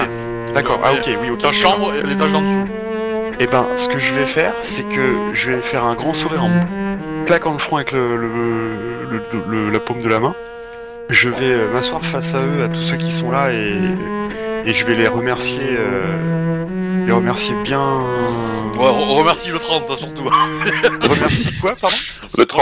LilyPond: \new Staff \with { instrumentName = "cello" } { \time 4/4 \tempo 4 = 90 ais,4 ais4 gis4 g4 | a4 b4 c'8 ais8 gis4 | ais4 dis8 f8 g8 dis8 ais4~ | ais1~ |
ais4 b4 e2~ | e8 fis8 gis8 a8 b4 b,4 | e4 fis4 gis8 ais8 b8 ais8 | gis4 ais4 dis2 | }